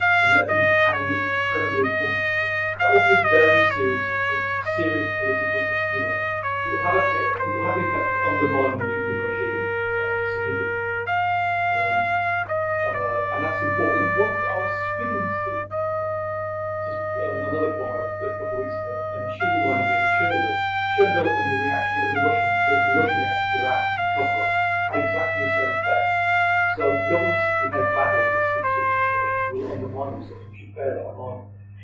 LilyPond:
\new Staff \with { instrumentName = "trumpet" } { \time 4/4 \tempo 4 = 65 f''8 dis''8 cis''4 dis''4 f''8 dis''8 | cis''4 dis''2 cis''4 | c''4. ais'2~ ais'8 | f''4. dis''8 d''2~ |
d''4 dis''2.~ | dis''4 f''4 g''4 gis''4 | f''4 g''4 f''4 e''4 | f''4 e''4 d''4 c''4 | }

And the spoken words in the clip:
and they're having it incredibly incompetently, that will be a very serious, serious political, you know, it will have, a, it will have the effect of undermining the, the regime right, significantly. Um, uh, and that's important. What I was speaking to just uh, another comment a couple of weeks ago, and she reminded me of Chernobyl. Chernobyl and the reaction, the Russian, the, Russian reaction to that in cover had exactly the same effect. So governments behave badly in this sort of situation will undermine themselves. We should bear that in mind.